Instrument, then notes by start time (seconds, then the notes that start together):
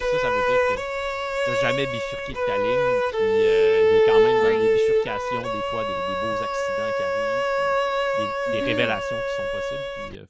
violin
0.00 B4
0.76 C#5
2.34 B4
3.12 A4
5.06 B4
5.43 C#5